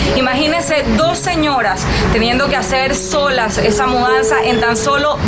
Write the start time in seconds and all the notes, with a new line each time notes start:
0.00 C#4
1.01 C#3
2.03 F#3
3.56 G#3
4.04 A3